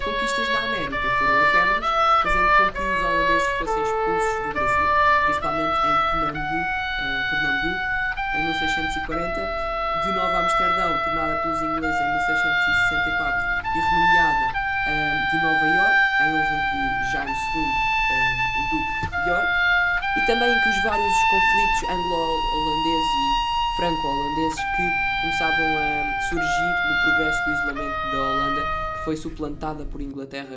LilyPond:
\new Staff \with { instrumentName = "oboe" } { \time 4/4 \tempo 4 = 66 cis''4 d''4 e''8 d''8 cis''4 | a'4 d''4 e''4 fis''4~ | fis''4 g''4 e''2~ | e''4 f''2 a''4 |
g''2. a''4~ | a''4 f''4 g''4 a''4 | ais''2. g''4~ | g''4 f''4. dis''4. | }